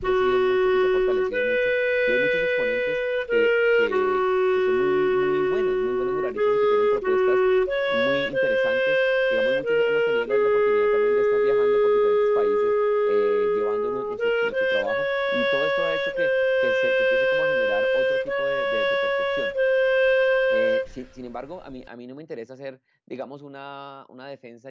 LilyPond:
\new Staff \with { instrumentName = "clarinet" } { \time 4/4 \tempo 4 = 92 fis'2 b'2~ | b'4 ais'4 fis'2~ | fis'4.~ fis'16 gis'4 fis'4 cis''16~ | cis''8. c''2 ais'4 gis'16~ |
gis'1~ | gis'4.~ gis'16 ais'8 c''8 cis''4~ cis''16~ | cis''8. c''2.~ c''16 | cis''2 c''2 | }